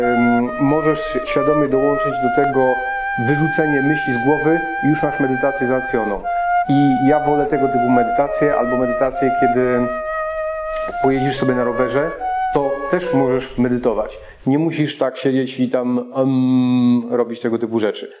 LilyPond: \new Staff \with { instrumentName = "flute" } { \time 4/4 \tempo 4 = 143 f''4 dis''2 d''4 | dis''4 f''4 g''2~ | g''1~ | g''2~ g''8. f''4 fis''16~ |
fis''4.~ fis''16 f''2 dis''16~ | dis''4.~ dis''16 f''4 dis''4~ dis''16~ | dis''2 f''8 fis''8 cis''4~ | cis''4 fis''4 cis''4 b'4 | }